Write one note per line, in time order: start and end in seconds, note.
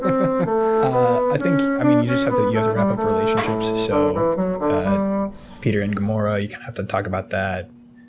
0.00 0.44 C4
0.44 0.90 A3
0.90 1.36 B3
1.38 1.81 C#4
1.81 2.04 D4
2.07 2.28 C#4
2.28 2.51 B3
2.54 2.74 A3
2.74 2.96 G3
2.96 3.41 A3
3.43 3.89 A2
3.90 4.13 D3
4.14 4.36 E3
4.36 4.59 F#3
4.59 4.82 D3
4.84 5.30 G3